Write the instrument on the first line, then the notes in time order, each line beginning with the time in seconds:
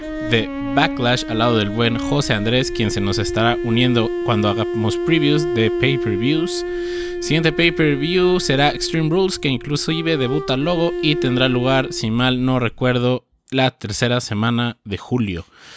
viola
0.00 D#4
0.37 C#4
1.11 D#4
1.82 C#4
2.18 D#4
2.57 F4
9.88 G4
10.60 F4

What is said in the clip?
de Backlash al lado del buen José Andrés, quien se nos estará uniendo cuando hagamos previews de pay-per-views. Siguiente pay-per-view será Extreme Rules, que inclusive debuta el logo y tendrá lugar, si mal no recuerdo, la tercera semana de julio.